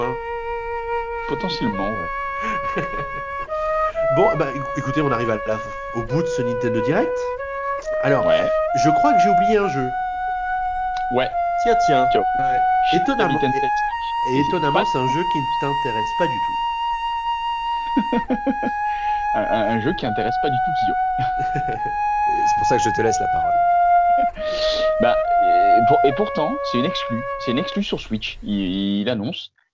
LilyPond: \new Staff \with { instrumentName = "flute" } { \time 4/4 \tempo 4 = 69 ais'2 cis''2 | dis''8 e''8 cis''2 b'4~ | b'8 cis''8 dis''4 f''4 fis''4~ | fis''4 f''4 fis''4 gis''4 |
ais''1~ | ais''4 gis''2 fis''4~ | fis''4 gis''4. fis''8 f''4 | dis''4 f''4 cis''2 | }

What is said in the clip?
Hein. Potentiellement, ouais. bon, bah, écoutez, on arrive au bout de ce Nintendo Direct. Alors, je crois que j'ai oublié un jeu. Ouais. Tiens, tiens. Étonnamment, et, étonnamment, c'est un jeu qui ne t'intéresse pas du tout. un, jeu qui n'intéresse pas du tout Kyo. c'est pour ça que je te laisse la parole. bah, et, pourtant, c'est une exclue. C'est une exclue sur Switch. il annonce